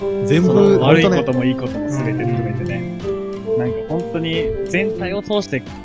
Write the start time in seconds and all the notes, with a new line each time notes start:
0.00 G3
0.42 A3
0.85 A#3
1.32 C4
1.74 D4
1.95 D#4
2.17 F4
2.59 F3
3.03 G3
3.45 A3
3.88 A#3
4.32 A3
4.53 G3
4.75 A3
4.94 F3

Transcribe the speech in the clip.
全部、その悪いこともいいことも全て含めてね。なんか本当に全体を通して、こ